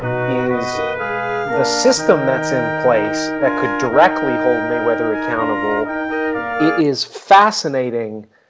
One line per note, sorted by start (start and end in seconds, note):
0.00 0.49 B2
0.00 0.47 D#4
0.00 0.49 F#4
0.00 0.49 B4
0.47 0.75 B3
0.47 0.96 F#4
0.47 1.46 B4
0.47 0.97 D#5
0.76 0.98 A#3
0.97 1.47 G#3
0.97 1.48 G#4
0.97 1.95 F5
1.47 1.93 A#3
1.47 1.97 D4
1.47 6.10 A#4
1.93 2.91 D#3
1.93 3.43 D#4
1.93 3.40 G5
2.93 3.38 D#4
3.38 3.87 D4
3.38 3.89 G#5
3.45 3.91 F4
3.90 5.36 D#4
3.90 5.37 D#4
3.90 5.11 G5
5.11 5.35 G#5
5.36 5.86 D4
5.36 5.84 F4
5.36 5.84 A#5
5.84 6.08 D#4
5.84 6.35 D#4
5.84 6.32 G5
6.08 6.57 A#4
6.08 6.33 D#5
6.32 6.81 A#3
6.32 6.81 D5
6.32 6.81 F5
6.58 6.81 G#4